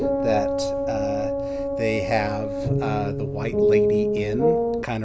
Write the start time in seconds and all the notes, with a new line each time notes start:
0.00 C#4
2.65 C#3
3.51 G#3
4.38 A#3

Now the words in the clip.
that uh, they have the White Lady in kind